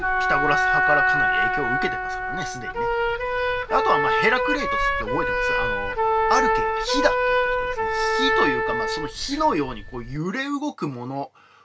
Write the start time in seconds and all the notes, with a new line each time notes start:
0.00 F#4
2.74 A#4
3.19 B4
3.68 A4
4.36 B4
4.58 C#5
5.06 B4
5.96 A4
6.87 B4
7.76 A4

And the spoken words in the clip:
ピタゴラス派からかなり影響を受けてますからね、すでにね。あとはまあヘラクレイトスって覚えてます？あの、アルケイは火だって言った人ですね。火というか、まあその火のようにこう揺れ動くもの